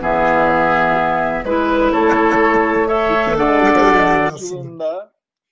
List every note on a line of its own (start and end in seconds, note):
0.00 1.44 E3
0.00 1.44 B3
0.00 1.45 G#4
0.00 1.44 E5
1.44 1.91 G#3
1.44 2.87 E4
1.44 1.92 B4
1.44 1.91 B4
1.91 3.35 A3
1.91 2.87 A4
1.91 2.88 C#5
2.87 4.30 A4
2.87 3.35 C#5
2.87 3.35 E5
3.35 4.30 D4
3.35 4.30 D5
3.35 4.30 F#5